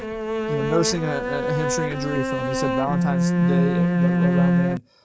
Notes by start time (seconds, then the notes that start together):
0.00 A3
0.95 B3
1.92 C4
2.87 F3